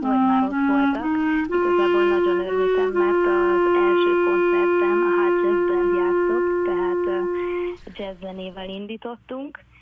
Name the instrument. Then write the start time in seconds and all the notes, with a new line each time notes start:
clarinet
0.00 C4
0.48 C#4
0.98 D#4
1.48 F4
2.45 F#4
2.92 F4